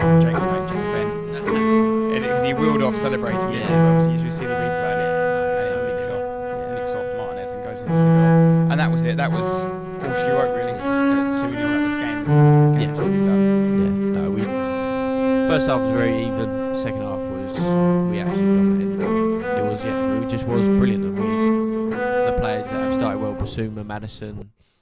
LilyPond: \new Staff \with { instrumentName = "double bass" } { \time 4/4 \tempo 4 = 82 e8 fis8 gis4 a4 b8 a8 | gis8 fis8 e4 b2~ | b2~ b8. e4~ e16~ | e8. fis4 b4 cis'4 d'16~ |
d'8. d4 g2 c'16~ | c'1 | f4 g4 a8 b8 c'4 | g4 a4 b4 c'4 | }